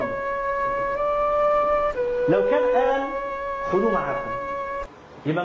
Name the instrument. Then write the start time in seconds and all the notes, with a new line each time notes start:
flute
0.00 C#5
0.95 D5
1.94 B4
2.91 C#5